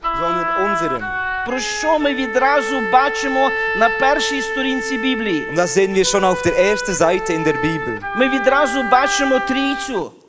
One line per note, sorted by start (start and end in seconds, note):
0.02 1.00 E4
1.00 1.49 F#4
1.49 1.98 G#4
1.98 5.98 A4
6.03 7.00 B4
7.00 8.00 A4
8.01 10.01 G4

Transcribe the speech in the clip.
sondern unserem. Про що ми відразу бачимо на першій сторінці Біблії? Und das sehen wir schon auf der ersten Seite in der Bibel. Ми відразу бачимо трійцю: